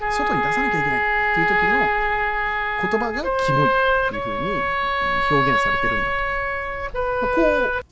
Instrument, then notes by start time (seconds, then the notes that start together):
oboe
0.00 G#4
3.23 C5
4.12 C#5
6.94 B4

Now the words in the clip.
外に出さなきゃいけないっていう時の言葉がキモいっていう風に表現されてるんだと。まあ、こう